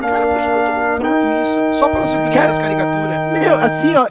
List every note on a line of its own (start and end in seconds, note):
0.00 0.99 A#3
0.00 1.00 D4
0.00 3.97 A#4
0.00 1.01 F5
0.99 1.99 D#4
0.99 3.97 D#4
0.99 3.97 G5
2.00 3.97 D#3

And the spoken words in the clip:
cara, por que, que eu tô comprando isso? Só pelas figurinhas Cara- das caricaturas? Meu, assim, ó,